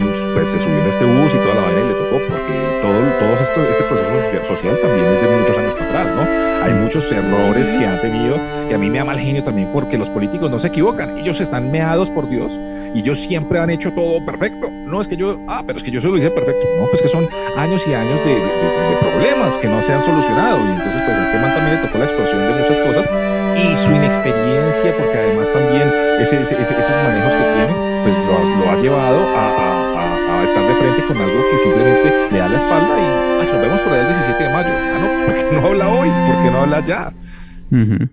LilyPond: <<
  \new Staff \with { instrumentName = "violin" } { \time 4/4 \tempo 4 = 52 d''2 e''2 | d''4 e''4 fis''2 | g''1~ | g''2. ais''4~ |
ais''4 a''4 g''4 fis''4 | e''2 fis''4 g''4 | ais''4 a''4 ais''4 c'''8 g''8 | a''4 g''2 a''4 | }
  \new Staff \with { instrumentName = "violin" } { \time 4/4 b'2 c''2 | b'4 a'2. | ais'1~ | ais'2 b'4 d''4~ |
d''2 e''4 d''4~ | d''4 cis''4 d''2~ | d''4 dis''4 d''4 c''4 | d''2 c''2 | }
  \new Staff \with { instrumentName = "viola" } { \time 4/4 g'2. a'4 | fis'4 e'4 d'2~ | d'1~ | d'2. g'4~ |
g'4 fis'4 e'4 a'4 | b'4 a'2 d'4 | g'2 f'4 g'4 | f'2 e'4 c'4 | }
  \new Staff \with { instrumentName = "cello" } { \time 4/4 g2 c'8 b8 a4 | b4 cis'4 d'4 d4 | g1~ | g2.~ g8 a8 |
b8 c'8 d'4 cis'4 d'4 | g4 a4 d'4 ais8 a8 | g4 c'4 d'4 dis'4 | d'8 c'8 ais4 c'4 f4 | }
>>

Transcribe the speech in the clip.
pues se subió en este bus y toda la vaina y le tocó, porque todo, todo esto, este proceso socia- social también es de muchos años para atrás, ¿no? Hay Mm. muchos errores Ujú. que han tenido, que a mí me da mal genio también, porque los políticos no se equivocan, ellos están meados por Dios y ellos siempre han hecho todo perfecto. No es que yo, ah, pero es que yo se lo hice perfecto. No, pues que son años y años de, de- de- de problemas que no se han solucionado y entonces, pues a este man también le tocó la explosión de muchas cosas y su inexperiencia, porque además también ese, ese- ese- esos manejos que tiene, pues lo, ha- lo ha llevado a, a- a- a estar de frente con algo que simplemente le da la espalda y ay, nos vemos por ahí el 17 de mayo, hermano, ¿por qué no habla hoy? ¿Por qué no habla ya? Ujú.